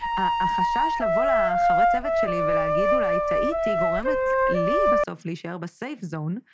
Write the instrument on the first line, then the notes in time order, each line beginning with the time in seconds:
flute
0.00 A#5
1.00 E5
1.49 F5
2.02 E5
2.26 D5
3.51 E5
4.03 C5
4.53 D5